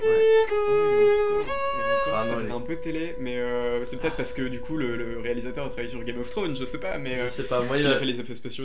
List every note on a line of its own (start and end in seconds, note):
0.00 0.48 A4
0.49 1.44 G#4
1.46 2.40 C#5
2.40 7.86 B4